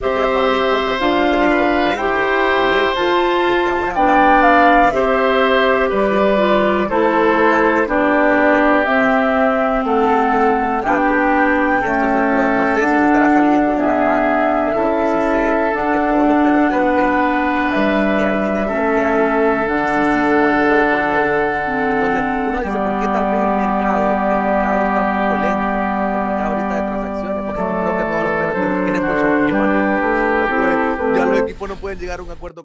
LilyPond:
<<
  \new Staff \with { instrumentName = "flute" } { \time 4/4 \tempo 4 = 61 e''4 f''4 g''4 a''4 | g''8 f''8 e''4 d''4 c''4 | d''4 e''4 fis''4 g''4~ | g''4 fis''4 e''2 |
fis''2 e''2 | fis''2. d''4~ | d''1~ | d''4 c''4 b'4 a'8 b'16 c''16 | }
  \new Staff \with { instrumentName = "oboe" } { \time 4/4 c''4. b'8 c''2 | d''4 c''4 b'4 a'4 | g'2 a'4 g'4 | a'2 gis'4 a'4~ |
a'4 b'2 a'4~ | a'2. g'4~ | g'1 | a'4. fis'8 g'2 | }
  \new Staff \with { instrumentName = "clarinet" } { \time 4/4 g'4 f'4 g'4 f'4 | d'4 g'4. f'8 e'4 | d'4 c'2 d'4 | a4 d'4 b4 e'4 |
d'2. cis'4 | d'2 c'4 b4~ | b1 | a4 d'2 e'8 c'8 | }
  \new Staff \with { instrumentName = "bassoon" } { \time 4/4 c'4 d'4 e'4 f'4 | b4 c'4 g4 a4 | b4 c'4 a4 b4 | cis'4 d'2 cis'4 |
d'4 b4 g4 a4 | d2. g4~ | g1 | fis8 e8 fis8 d8 g8 a8 c'8 a8 | }
>>